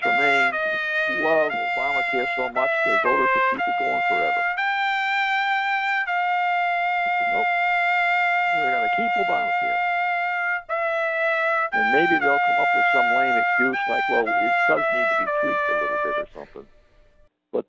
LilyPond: \new Staff \with { instrumentName = "trumpet" } { \time 4/4 \tempo 4 = 118 f''4 dis''2 f''4~ | f''4 e''4 c''4 f''4~ | f''4 g''2. | f''1~ |
f''1~ | f''4 e''2 g''4 | f''2. g''4 | f''4 e''4 d''2 | }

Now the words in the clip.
from Maine love Obamacare so much they voted to keep it going forever. He said, nope, we're going to keep Obamacare. And maybe they'll come up with some lame excuse like, well, it does need to be tweaked a little bit or something. But